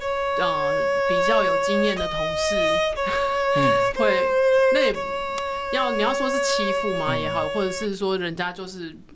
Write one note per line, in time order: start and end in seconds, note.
0.00 1.96 C#5
1.96 2.95 D#5
2.95 3.93 C#5
3.95 4.93 C5
4.94 7.86 C#5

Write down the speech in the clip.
呃比较有经验的同事，嗯、 会那也要你要说是欺负嘛也好，嗯、或者是说人家就是